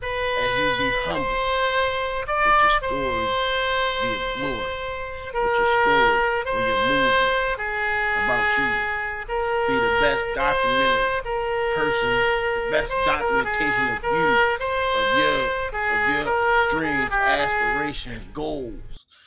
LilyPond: \new Staff \with { instrumentName = "oboe" } { \time 4/4 \tempo 4 = 107 b'2 c''2 | d''4 c''2.~ | c''4. ais'2 c''8~ | c''4. gis'2~ gis'8~ |
gis'8 ais'2 c''4. | ais'2. c''8 ais'8 | gis'4 ais'4 c''2 | gis'4 ais'4 gis'8 g'8 gis'4 | }